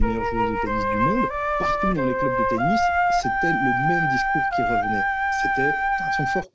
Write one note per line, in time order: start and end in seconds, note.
0.01 0.65 A#4
0.65 1.29 C5
1.29 1.94 D5
1.96 2.57 C5
2.57 3.22 F5
3.22 4.51 G5
4.51 4.82 F5
4.82 6.43 G5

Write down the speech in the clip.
meilleures joueuses de tennis du monde. Partout dans les clubs de tennis, c'était le même discours qui revenait. C'était, putain, elles sont fortes.